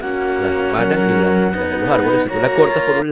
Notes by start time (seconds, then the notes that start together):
0.00 A#3 C#4 F#4 F#5
0.77 F#3 A#4
1.52 B3 D#4 B4
2.27 A#3 F#4 C#5 A#5
2.68 F4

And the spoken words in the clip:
las humanas y las, y las de los árboles, si tú la cortas por un